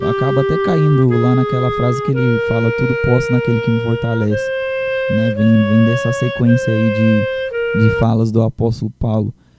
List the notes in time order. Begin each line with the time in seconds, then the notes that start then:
0.00 G4
1.08 G#4
2.13 A#4
4.29 C5
5.35 C#5
6.45 C5
7.50 A#4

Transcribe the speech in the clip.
Acaba até caindo lá naquela frase que ele fala: tudo posso naquele que me fortalece. Né? Vem, vem dessa sequência aí de, de falas do apóstolo Paulo.